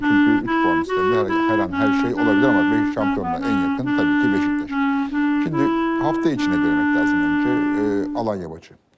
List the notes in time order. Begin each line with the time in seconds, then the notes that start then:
0.01 D4
0.44 E4
0.86 F#4
1.26 E4
1.68 C#4
2.14 D4
2.96 C#4
3.20 B3
3.38 C#4
3.83 D4
4.67 C#4
5.09 D4
5.49 E4
6.34 D4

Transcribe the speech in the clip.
Çünkü 3 puan sisteminde her, her an her şey olabilir ama 5 şampiyonla en yakın tabii ki Beşiktaş. Şimdi hafta içine dönmek lazım önce. E, Alanya maçı.